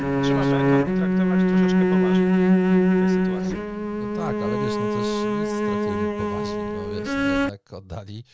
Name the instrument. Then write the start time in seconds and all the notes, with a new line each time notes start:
cello
0.00 C#3
0.85 F#3
3.54 G#3
7.05 C#4